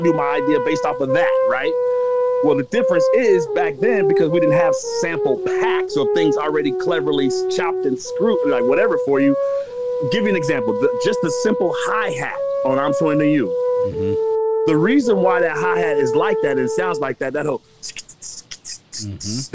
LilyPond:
\new Staff \with { instrumentName = "horn" } { \time 4/4 \tempo 4 = 112 b'2 c''4 b'4~ | b'4 c''4 ais'8 gis'8 g'4 | c''4 ais'8 gis'8 fis'4 gis'4 | fis'2. b'4~ |
b'4 cis''4 b'2~ | b'2. cis''4~ | cis''4 b'4 a'2 | b'4 a'2. | }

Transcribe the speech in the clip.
do my idea based off of that, right? Well, the difference is back then because we didn't have sample packs or things already cleverly chopped and screwed, like whatever for you. Give you an example. The, just the simple hi hat on "I'm So Into You." Mm-hmm. The reason why that hi hat is like that and sounds like that, that whole, mm-hmm.